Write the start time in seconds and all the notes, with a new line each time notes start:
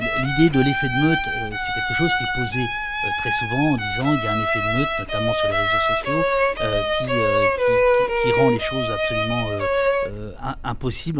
0.00 E5
0.24 F#5
0.52 G5
1.50 F#5
2.51 G#5
3.77 F#5
4.04 E5
5.08 D#5
5.51 E5
6.04 C#5
6.56 D#5
7.07 C#5
7.57 B4
8.07 A#4
8.59 D#5
9.59 C#5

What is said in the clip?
l'idée de l'effet de meute, euh, c'est quelque chose qui est posé euh, très souvent en disant il y a un effet de meute, notamment sur les réseaux sociaux, qui, qui, qui, rend les choses absolument impossibles.